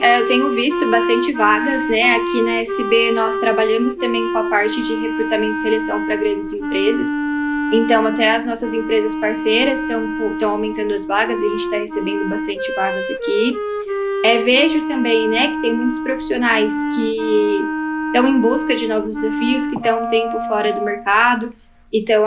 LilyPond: \new Staff \with { instrumentName = "clarinet" } { \time 4/4 \tempo 4 = 91 g'4 f'4 dis'4 f'4 | g'2 f'4 dis'4~ | dis'2 d'2~ | d'4 dis'2.~ |
dis'4 f'4 dis'4 c''4 | ais'8 gis'8 g'4 dis'2~ | dis'4 d'4 dis'2~ | dis'4 d'4 ais2 | }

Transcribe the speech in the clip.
é, eu tenho visto bastante vagas, né? Aqui na SB nós trabalhamos também com a parte de recrutamento e seleção para grandes empresas. Então, até as nossas empresas parceiras estão aumentando as vagas e a gente está recebendo bastante vagas aqui. É, vejo também, né, que tem muitos profissionais que estão em busca de novos desafios, que estão um tempo fora do mercado e estão